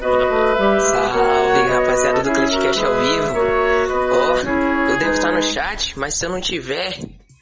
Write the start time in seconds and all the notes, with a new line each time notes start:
0.00 B3 F#4 B4 D#5
0.29 A3
0.54 G3 G4 E5
0.81 G#3
1.11 A#3 F#4 C#5 F#5
1.66 B3 D#5
1.95 B4
2.11 A4
2.22 C#4 E4 G#4 E5
2.51 F#4 A#4
2.75 G#3 G#4 B4
3.33 A#3 F#4 C#5
3.87 B3 B4 D#5
4.42 C#4 E4 G#4 C#5
4.98 G#3 D#4 B4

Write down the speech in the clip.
Vou dar play. Salve, rapaziada do Clutchcast ao vivo. Ó, eu devo estar no chat, mas se eu não tiver,